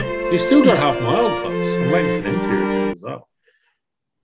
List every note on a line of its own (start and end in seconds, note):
0.00 0.74 A3
0.00 1.86 F4
0.00 0.73 C5
0.00 1.08 C5
0.74 1.47 A#3
0.74 1.47 D5
1.08 1.45 A#4
1.47 2.20 F3
1.47 2.23 A4
1.47 2.20 C5
1.86 2.23 D#4
2.23 2.93 G3
2.23 2.93 D4
2.23 2.93 G4
2.23 2.93 A#4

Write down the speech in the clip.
You've still got half my old clubs. I'm waiting for them to be returned as well.